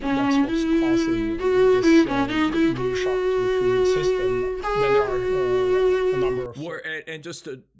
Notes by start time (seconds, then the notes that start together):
0.01 C#4
0.47 E4
1.39 F#4
1.83 E4
2.07 C#4
2.28 D#4
2.52 E4
2.76 F#4
4.63 G#4
5.07 F#4